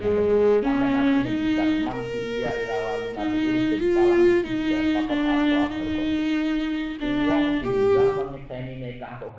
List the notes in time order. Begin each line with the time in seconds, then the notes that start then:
0.00 G#3
0.63 C#4
1.24 D#4
1.92 A#4
3.17 D#4
3.80 F4
4.44 D#4
5.08 D4
5.70 D#4
7.00 D4
7.63 G4